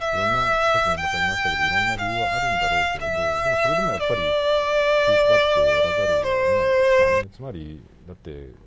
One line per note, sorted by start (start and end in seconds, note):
0.00 0.97 E5
0.97 1.97 G5
1.98 2.98 F5
3.00 4.00 E5
4.00 6.23 D5
6.23 7.23 C5